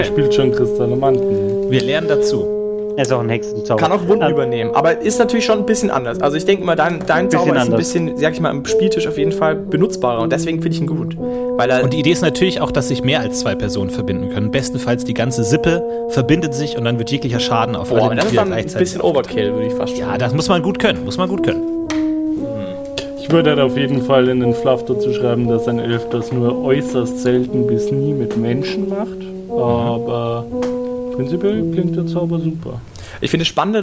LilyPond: \new Staff \with { instrumentName = "tuba" } { \time 4/4 \tempo 4 = 59 gis4 g4 gis2 | ais4 b4 fis4 b4~ | b8 a8 g8 fis8 e4 b4~ | b2. ais4~ |
ais4 b4 fis4 b4~ | b4 e'8 dis'8 cis'4 b4 | ais8 gis8 ais4 b4 gis4 | fis4 ais4 b4 e4 | }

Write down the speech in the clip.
okay. spielt schon Kristallomanten? Wir lernen dazu. Er ist auch ein Hexenzauber. Kann auch Wunden Ähm, übernehmen, aber ist natürlich schon ein bisschen anders. Also ich denke mal, dein, dein Zauber ist ein anders. bisschen, sag ich mal, am Spieltisch auf jeden Fall benutzbarer und deswegen finde ich ihn gut. Weil er, Und die Idee ist natürlich auch, dass sich mehr als zwei Personen verbinden können. Bestenfalls die ganze Sippe verbindet sich und dann wird jeglicher Schaden auf boah, alle das ist Mitglieder dann ein gleichzeitig bisschen Overkill, würde ich fast schon Ja, das muss man gut können. Muss man gut können. Ich würde halt auf jeden Fall in den Fluff dazu schreiben, dass ein Elf das nur äußerst selten bis nie mit Menschen macht. Aber prinzipiell klingt der Zauber super. Ich finde, das Spannende